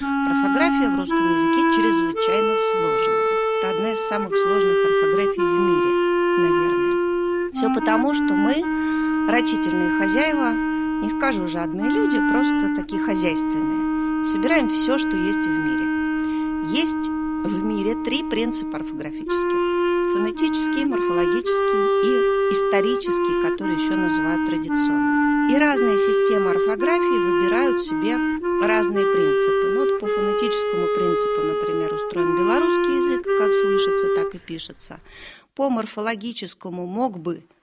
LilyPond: \new Staff \with { instrumentName = "clarinet" } { \time 4/4 \tempo 4 = 56 cis'4 e'4 a'2 | g'4 f'2 c'16 dis'16 d'8 | dis'2. d'4 | dis'1~ |
dis'2 f'4 dis'8 f'8 | g'4. f'8 dis'4 d'4 | g'4 f'4 dis'8 f'8 g'4 | gis'2 f'4 g'4 | }